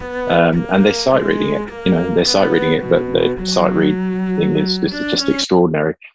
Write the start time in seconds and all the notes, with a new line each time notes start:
0.00 B3
0.55 A#3
1.12 G#3
1.68 A#3
2.26 B3
2.81 B2
3.37 F#3
4.91 D4
5.18 C#4